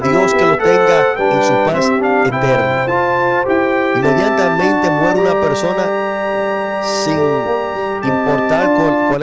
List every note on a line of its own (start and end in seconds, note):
0.00 0.30 C4
0.00 0.57 E4
0.00 0.58 G4
0.00 0.59 E5
0.32 0.59 B3
0.58 1.16 A3
0.58 1.15 A4
0.58 1.15 C5
0.58 1.16 F#5
1.15 1.72 G3
1.15 1.72 D4
1.15 1.72 B4
1.15 1.73 G5
1.72 1.99 C4
1.72 2.30 C4
1.72 2.31 G4
1.72 2.02 E5
1.99 2.27 D4
1.99 2.31 F5
2.30 2.86 C3
2.30 2.87 E4
2.30 4.02 C5
2.30 2.87 G5
2.86 3.43 F4
2.86 3.45 F4
2.86 3.45 A5
3.45 4.02 E4
3.45 4.59 G4
3.45 4.02 G5
4.02 4.59 C4
4.02 4.59 E5
4.02 5.15 A5
4.59 5.14 D4
4.59 5.16 F#4
4.59 8.03 D5
5.14 7.14 G3
5.14 8.60 G4
5.14 8.01 A#5
7.14 7.43 A3
7.45 7.73 A#3
7.73 8.02 G3
8.01 8.60 C4
8.01 8.59 D#5
8.01 9.15 A5
8.59 9.15 D4
8.59 9.15 F4
8.59 9.15 D5